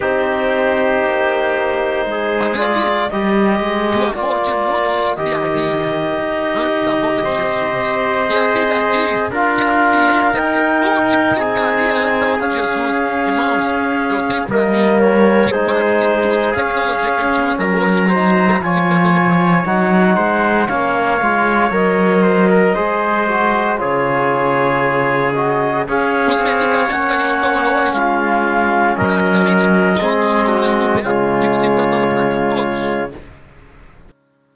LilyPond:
<<
  \new Staff \with { instrumentName = "clarinet" } { \time 4/4 \tempo 4 = 58 c''2~ c''8 d''8 dis''4 | d''4 dis''2.~ | dis''4 f''4 g''4 gis''4 | f''2 dis''8 cis''8 c''4 |
f''4 ais''4 gis''4 fis''4 | f''4 dis''2 cis''4~ | cis''8 dis''8 f''4 fis''4 f''4 | dis''2 cis''2 | }
  \new Staff \with { instrumentName = "trumpet" } { \time 4/4 g'2 gis'4 ais'4~ | ais'2. c''4~ | c''4 ais'2 gis'4~ | gis'2 ais'4 gis'4~ |
gis'4 ais'8 c''8 cis''4. c''8 | cis''4. c''16 ais'16 c''4 gis'4~ | gis'4 cis''2 f'4 | ais'4 gis'8 fis'8 f'2 | }
  \new Staff \with { instrumentName = "trombone" } { \time 4/4 dis'2~ dis'8 f'8 g'4 | f'4 g'2. | gis'4 f'4 dis'2 | cis'2 ais4 dis'4 |
cis'4. dis'8 f'4 dis'4 | cis'8 f'8 ais'4 gis'8 fis'8 f'4~ | f'8 fis'8 gis'4 cis'2~ | cis'4 c'4 gis2 | }
  \new Staff \with { instrumentName = "cello" } { \time 4/4 c'4 ais4 gis4 g8 gis8 | ais4 dis4 dis'4 c'4~ | c'4 d'4 dis'4 c'4 | cis'2 g4 gis4 |
cis'4 fis4 f4 fis8 gis8 | ais8 gis8 fis4 gis4 cis4~ | cis4 cis'8 c'8 ais4 gis4 | fis4 gis4 cis2 | }
>>